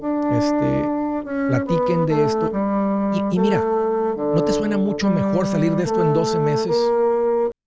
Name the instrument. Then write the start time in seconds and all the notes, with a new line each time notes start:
bassoon
0.00 D4
1.24 C#4
1.65 B3
2.09 A3
2.52 G3
3.35 A3
4.15 D3
5.01 G3
5.84 A3
6.67 A#3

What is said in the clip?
este, platiquen de esto. y mira, ¿No te suena mucho mejor salir de esto en 12 meses